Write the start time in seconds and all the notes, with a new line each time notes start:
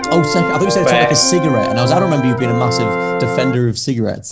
0.00 D4 F4 A4 F5
0.31 C4
0.63 A#3 D5 G5
1.21 C4 C5
1.82 C3 E4
2.13 A#4
2.38 F3 C4 A4 F5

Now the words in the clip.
Oh, sec- I thought you said it's not like a cigarette, and I was. I don't remember you being a massive defender of cigarettes.